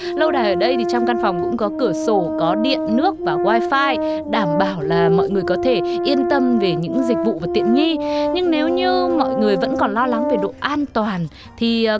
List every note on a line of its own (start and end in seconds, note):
0.00 1.58 F4
1.60 3.18 D#4
3.18 3.71 F4
3.71 4.23 D#4
4.23 4.75 D4
4.77 5.29 G4
5.29 6.83 F4
6.83 7.36 E4
7.39 7.88 F4
7.88 8.41 D4
8.43 10.00 C4
10.00 10.53 D4